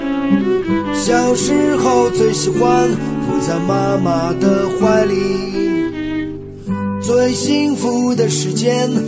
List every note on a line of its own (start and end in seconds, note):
0.00 0.41 C#4
0.41 0.62 F#4
0.64 0.84 E4
0.84 1.06 D4
1.07 1.25 E4
1.25 2.52 F#4
2.52 2.95 F4
2.97 4.23 C#4
4.23 5.50 F#4
5.54 5.92 E4
5.92 6.35 D#4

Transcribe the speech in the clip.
小时候最喜欢扑在妈妈的怀里。最幸福的时间